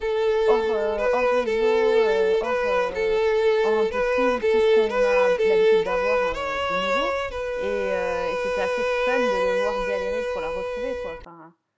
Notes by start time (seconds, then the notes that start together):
0.00 A4
0.98 B4
1.45 A4
2.43 B4
2.94 A4
3.91 B4
4.41 A4
4.89 B4
5.38 A4
5.85 B4
6.33 C#5
7.30 B4